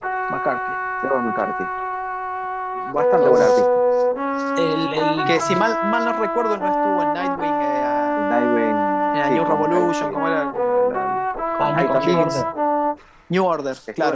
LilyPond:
\new Staff \with { instrumentName = "trombone" } { \time 4/4 \tempo 4 = 148 fis'1~ | fis'2.~ fis'16 b8.~ | b2~ b16 cis'4.~ cis'16~ | cis'16 d'8 fis'8 e'2~ e'8.~ |
e'16 d'4. cis'8 d'4.~ d'16~ | d'1~ | d'4 cis'4 b4 fis'4 | e'2. d'4 | }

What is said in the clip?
McCarthy. Trevor McCarthy. Bastante Oh. buen artista. El, el- Que si mal, mal no recuerdo, él no estuvo en Nightwing, eh, a- Nightwing. en sí, New Revolution, ¿cómo era? La- con, Ah, con también. Higgins. Order. New Order, Estuvo claro.